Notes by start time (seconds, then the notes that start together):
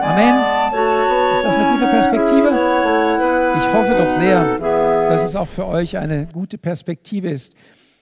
0.00 G#3 B3 D5 G#5
0.36 A5
0.71 A3 F#4 C#5
1.07 B3
1.42 C#4 E4 G#5
1.77 D#4 F#5
2.12 E4 G#4 E5
2.48 B3 C#5 F#5
2.82 A3
3.18 B3 B4
3.87 B2 D#4
4.24 A4
4.58 E3 B3 G#4 E5